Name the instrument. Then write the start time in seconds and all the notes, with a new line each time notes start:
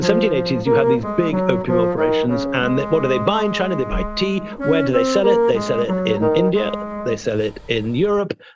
bassoon
0.00 F3
0.64 A#3
1.02 G#3
1.31 F#3
1.67 F3
1.96 D#3
2.27 C#3
2.61 G#3
4.58 C#4
4.92 C4
5.22 A#3
5.53 G#3
5.87 F#3
6.19 D#3
6.53 G#3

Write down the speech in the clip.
the 1780s, you have these big opium operations. And what do they buy in China? They buy tea. Where do they sell it? They sell it in India, they sell it in Europe,